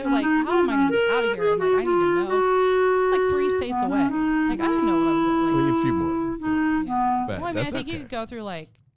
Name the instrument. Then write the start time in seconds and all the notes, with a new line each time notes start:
clarinet
0.00 C#4
0.20 D#4
0.47 F4
0.67 C#4
0.90 A#4
1.37 G#4
1.57 F#4
1.82 F4
2.26 F#4
3.66 B3
3.87 C#4
4.09 D#4
4.56 E4
6.38 D#4
6.84 B3